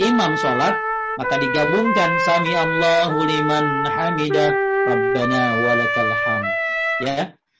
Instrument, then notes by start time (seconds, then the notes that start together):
trumpet
0.00 A4
1.22 B4
1.84 C5
2.44 B4
3.08 A4
4.29 G4
5.20 D5
6.42 E5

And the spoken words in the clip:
imam sholat maka digabungkan sami Allahu liman hamidah Rabbana walakal ham. Ya.